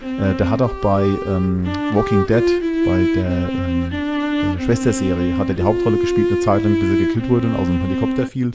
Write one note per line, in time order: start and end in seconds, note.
0.01 0.63 C4
0.63 1.61 G4
1.65 1.96 D4
1.96 2.28 G4
2.29 2.61 F4
2.61 3.25 E4
3.25 3.90 C4
3.91 4.56 D4
4.57 5.55 C4
5.56 6.51 F4
6.51 7.16 E4
7.18 8.29 C4